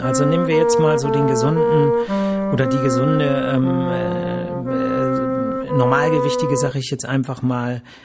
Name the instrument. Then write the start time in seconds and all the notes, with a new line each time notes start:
bassoon
0.00 C4
0.49 A#3
1.02 A3
1.54 A#3
2.07 G3
2.58 C4
3.62 F3
4.63 C4
5.66 B3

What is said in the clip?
Also nehmen wir jetzt mal so den gesunden oder die gesunde, ähm, äh, äh, normalgewichtige, sage ich jetzt einfach mal,